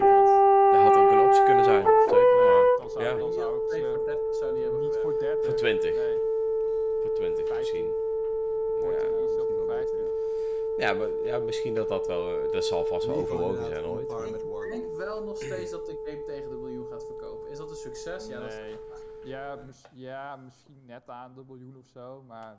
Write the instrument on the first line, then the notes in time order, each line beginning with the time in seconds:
horn
0.00 G4
1.85 A4
2.11 B4
2.82 A4